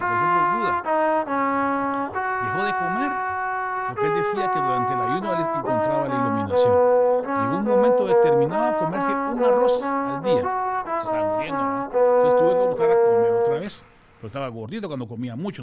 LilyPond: \new Staff \with { instrumentName = "trombone" } { \time 4/4 \tempo 4 = 141 f'2 dis'4 cis'4~ | cis'4 fis'2.~ | fis'4~ fis'16 gis'4 fis'4.~ fis'16~ | fis'16 e'4 dis'4 cis'4 b8.~ |
b4 cis'4 b4 ais4 | dis'4 cis'4 b4 cis'4 | b8 fis'4 e'8 dis'4 cis'4 | b2 ais2 | }